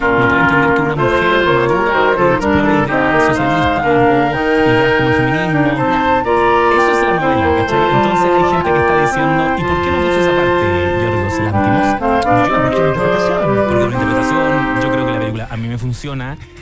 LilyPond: <<
  \new Staff \with { instrumentName = "flute" } { \time 4/4 \tempo 4 = 125 ais'2 c''4 cis''4 | c''4 ais'4 dis''4 f''4~ | f''4 g''2. | a''4 ais''4 g''2 |
a''2 g''2 | a''1 | g''4 f''4 dis''4 d''4~ | d''4 c''2. | }
  \new Staff \with { instrumentName = "oboe" } { \time 4/4 f'2 c''4. ais'8~ | ais'8 a'8 ais'8 a'8 g'4 c''4 | ais'1 | c''4 d''2 c''4~ |
c''4. d''16 e''16 d''4 c''4~ | c''1 | b'4 c''8 d''4 c''4. | b'4 g'2. | }
  \new Staff \with { instrumentName = "clarinet" } { \time 4/4 cis'2 f'2 | fis'8 f'16 dis'16 d'4 dis'2 | d'4 dis'2.~ | dis'4 f'2 e'4 |
f'2. e'4 | f'2.~ f'8 e'8 | d'4 c'8 d'8 dis'8 g'8 gis'4 | g'8 f'8 dis'2. | }
  \new Staff \with { instrumentName = "bassoon" } { \time 4/4 ais,4 ais4 a4 ais4 | dis8 f8 g4 c'8 ais8 gis4 | ais4 dis2 dis'8 d'8 | c'4 ais2 c'8 ais8 |
a8 g8 f4 ais4 c'4 | f1 | g4 a8 b8 c'4 f4 | g4 c'2. | }
>>